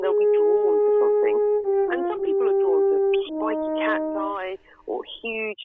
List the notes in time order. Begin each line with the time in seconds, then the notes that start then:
0.00 G#4
1.63 G4
1.87 F4
2.17 G4
3.26 D#4